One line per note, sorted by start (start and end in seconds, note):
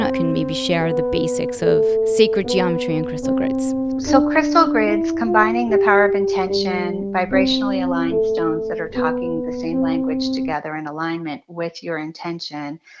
0.00 0.80 C4
0.80 1.60 B3
1.60 2.41 A3
2.44 3.22 B3
3.22 4.03 C4
4.06 4.86 D4
4.86 5.25 E4
5.25 5.66 F4
5.68 6.47 G4
6.47 7.28 G3
7.30 8.10 C4
8.10 8.91 A3
8.94 9.71 B3
9.71 10.53 C4